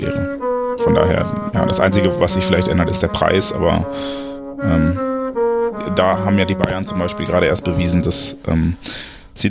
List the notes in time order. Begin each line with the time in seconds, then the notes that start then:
0.00 C#4
0.39 B3
0.77 A#3
1.13 G#3
1.53 F#3
1.90 F3
2.28 F#3
3.05 G#3
3.79 C#3
4.56 C#4
4.94 C4
5.34 A#3
5.71 G#3
6.07 F#3
6.85 G#3
7.59 C#3